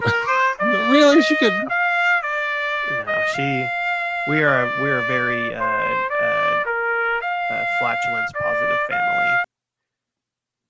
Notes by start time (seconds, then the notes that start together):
0.00 A#4
0.27 C5
0.58 D5
1.11 D#5
1.69 F5
2.22 D5
3.06 D#5
3.33 F5
4.45 D5
5.59 C5
6.09 D5
6.65 A#4
7.21 F5
8.34 D5
8.90 F5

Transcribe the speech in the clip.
Quest- really she could no, she. We are a, we're a very uh, uh, uh, flatulence positive family.